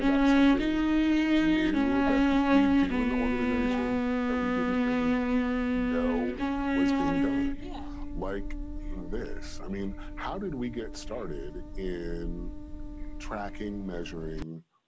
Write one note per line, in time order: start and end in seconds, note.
0.00 0.58 C#4
0.59 1.73 D#4
1.73 2.88 C#4
2.90 6.36 B3
6.39 7.53 C#4
7.53 14.42 D4